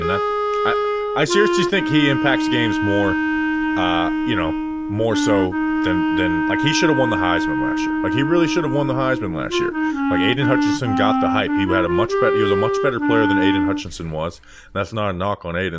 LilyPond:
\new Staff \with { instrumentName = "clarinet" } { \time 4/4 \tempo 4 = 139 gis'2. f'4 | dis'1~ | dis'2.~ dis'8. d'16~ | d'8. dis'2.~ dis'16~ |
dis'1~ | dis'2 f'8 dis'8 cis'4 | d'4 c'4. d'8 e'8 f'8 | g'2 d'2 | }